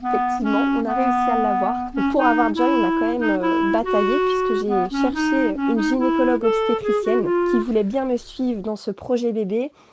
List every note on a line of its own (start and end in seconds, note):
0.00 0.41 B3
0.41 0.84 C#4
0.84 1.91 B3
1.92 2.14 C#4
2.16 2.53 D#4
2.53 3.17 E4
3.17 3.38 D#4
3.38 3.81 E4
3.82 4.65 F#4
4.65 4.87 B3
4.90 5.11 C#4
5.11 5.53 D#4
5.53 5.74 C#4
5.74 5.95 D#4
5.97 6.39 E4
6.39 6.81 A4
6.81 7.03 G#4
7.03 7.22 F#4
7.22 7.65 F4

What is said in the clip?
Effectivement, on a réussi à l'avoir. Pour avoir Joy, on a quand même euh, bataillé puisque j'ai cherché une gynécologue obstétricienne qui voulait bien me suivre dans ce projet bébé